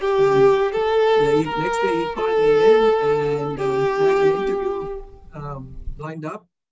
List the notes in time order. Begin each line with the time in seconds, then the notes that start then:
0.00 G4
0.72 A4
1.44 A#4
2.15 A4
3.56 G4